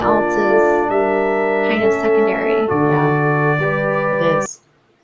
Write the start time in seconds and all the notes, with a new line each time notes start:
0.00 A#3 D4 F4 D5
0.48 A3
0.89 G3 A#4 E5
1.79 A3 C#4 A4
2.67 D3 F#4 D5
3.59 G3 G4 B4